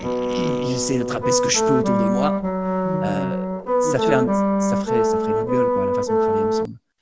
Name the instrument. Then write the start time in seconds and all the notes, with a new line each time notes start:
bassoon
0.00 B2
1.20 B3
1.53 A3
1.82 G3
2.41 F#3
3.65 B3
3.96 A3
4.25 G3
4.85 A3
5.45 B3
6.06 A3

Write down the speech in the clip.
j'essaie d'attraper ce que je peux autour de moi, euh, ça, fait ça, ferait, ça ferait une autre gueule, quoi, la façon de travailler ensemble,